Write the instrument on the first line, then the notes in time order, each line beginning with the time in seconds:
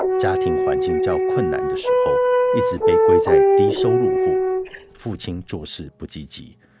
horn
0.00 F#4
1.83 B4
2.80 A4
3.27 G4
3.75 F#4